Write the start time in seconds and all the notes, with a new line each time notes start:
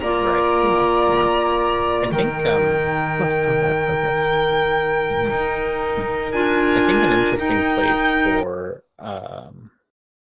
0.00 A#3 F4 D5 A#5
2.11 D#3 D#4 A#4 G5
5.29 D#4
6.31 D4 F4 G#5
7.37 D#4 G5